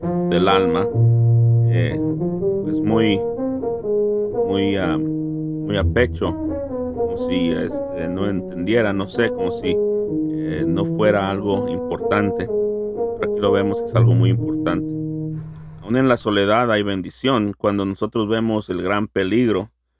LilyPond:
\new Staff \with { instrumentName = "tuba" } { \time 4/4 \tempo 4 = 125 f4 ais4 ais,2 | dis8 f8 g8 dis8 ais4 c'8 ais8 | gis4 ais4 dis2 | e,4 dis'8 cis'8 b8 ais8 b4 |
cis'4 fis2 b8 ais8 | gis4 dis4 e4 fis4 | b4 ais4 gis4 ais8 gis8 | ais4 ais,4 dis2 | }